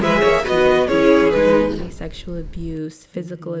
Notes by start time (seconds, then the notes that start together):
0.00 G#3 G#4 B4 E5
0.20 A#3 C#5
0.44 B3 F#4 B4 D#5
0.87 C#4 E4 G#4 C#5
1.30 G#3 D#4 B4